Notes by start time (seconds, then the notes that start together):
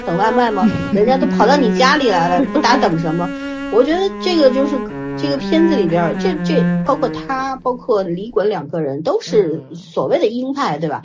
0.00 B3
0.46 C#4
0.96 F#3
1.94 C4
2.45 G#3
2.92 C#4
3.90 G#3
4.89 C#3
5.39 G3
5.92 G#3
6.14 F#3
6.36 F3
6.87 D#3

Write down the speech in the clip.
等外卖吗？人家都跑到你家里来了，不打等什么？我觉得这个就是这个片子里边儿，这这包括他，包括李衮两个人都是嗯所谓的鹰派，对吧？